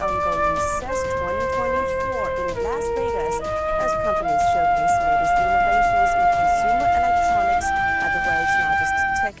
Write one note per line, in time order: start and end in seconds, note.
0.00 0.81 D5
0.87 2.55 C5
2.55 3.39 A#4
3.39 4.22 D#5
4.22 7.60 F5
7.60 9.29 G5